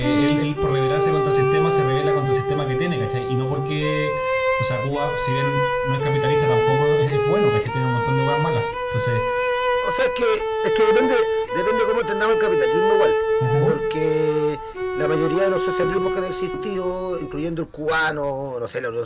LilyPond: \new Staff \with { instrumentName = "violin" } { \time 4/4 \tempo 4 = 110 d'4 g'2.~ | g'2. c''4~ | c''4 b'2 a'4~ | a'4 gis'4 ais'2 |
b'2. a'4~ | a'4 b'4 a'2~ | a'2. fis'4~ | fis'1 | }